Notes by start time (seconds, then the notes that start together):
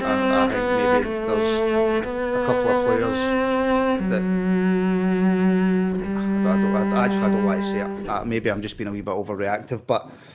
0.00 C4
0.52 B3
1.03 A3
2.03 B3
3.00 C4
3.99 F#3
6.04 G3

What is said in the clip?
I, I think maybe there's a couple of players that I don't, I don't I actually I don't want to say it. Uh, maybe I'm just being a wee bit overreactive, but